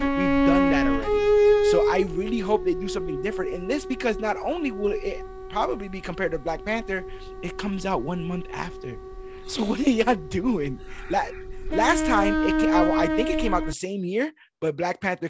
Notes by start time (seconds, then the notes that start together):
0.00 C#4
1.03 G#4
2.03 F#4
11.70 D#4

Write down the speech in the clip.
we've done that already. So I really hope they do something different in this because not only will it probably be compared to Black Panther, it comes out one month after. So what are y'all doing? Last, time it I, I think it came out the same year, but Black Panther